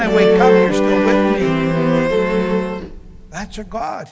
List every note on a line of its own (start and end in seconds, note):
0.00 0.70 F#3
0.00 0.67 A3
0.00 0.68 A4
0.00 0.36 D5
0.36 0.70 C5
0.67 1.40 G3
0.67 1.37 D4
0.67 2.08 G4
0.67 1.40 B4
1.38 2.10 E3
1.38 1.73 C4
1.38 2.83 C5
1.75 2.10 B3
2.09 2.80 F#3
2.09 2.79 A3
2.09 2.79 A4